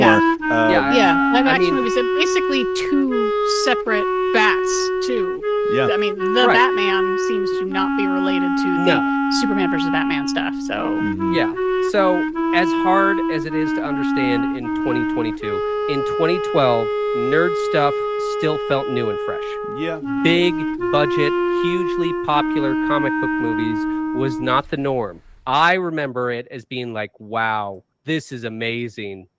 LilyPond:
\new Staff \with { instrumentName = "clarinet" } { \time 4/4 \tempo 4 = 78 e'8 dis'8 cis'4 fis'2 | gis'4 fis'2 gis'4 | fis'2 cis'2~ | cis'2 dis'8 e'8 fis'8 dis'8 |
e'4. dis'8 cis'4 dis'4 | gis'1~ | gis'2 cis'8 dis'8 f'4~ | f'4 dis'2. | }